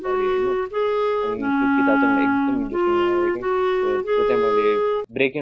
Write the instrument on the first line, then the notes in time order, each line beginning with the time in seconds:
clarinet
0.00 F#4
0.70 G#4
1.38 C#4
2.70 F4
3.39 F#4
4.03 G#4